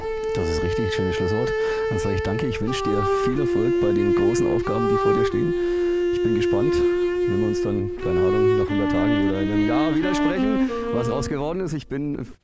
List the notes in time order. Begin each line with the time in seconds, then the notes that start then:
0.00 A4
2.66 G4
3.35 F4
4.63 G4
5.30 F4
7.99 F#4
8.68 D4
9.33 D#4
10.01 D4
10.35 C4
10.68 A#3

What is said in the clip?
Das ist richtig, schönes Schlusswort. Dann sage ich danke. Ich wünsche dir viel Erfolg bei den großen Aufgaben, die vor dir stehen. Ich bin gespannt, wenn wir uns dann, keine Ahnung, nach 100 Tagen oder in einem Jahr widersprechen, was raus geworden ist. Ich bin,